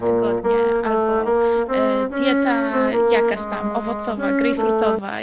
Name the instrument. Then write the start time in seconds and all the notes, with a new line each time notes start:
bassoon
0.00 A#2
0.43 A#3
0.83 A3
1.24 A#3
1.67 C4
2.10 C#4
2.71 C4
2.92 A#3
3.33 G#3
4.16 C#4
4.56 A3